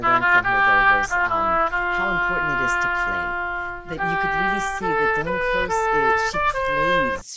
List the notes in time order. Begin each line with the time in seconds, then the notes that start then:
0.02 E4
0.19 F4
0.43 G4
1.09 F4
1.28 E4
1.70 F4
3.97 G4
4.81 A4
5.25 B4
5.68 A4
6.32 D5
6.53 C5